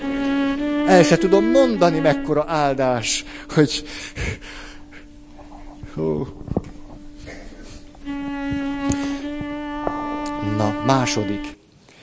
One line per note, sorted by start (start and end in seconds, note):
0.00 0.57 C#4
0.57 1.15 D4
1.15 1.73 E4
1.74 2.31 C#4
2.31 8.05 D4
8.05 9.20 C#4
9.21 11.52 D4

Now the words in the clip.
El se tudom mondani, mekkora áldás, hogy... Hú. Na, második.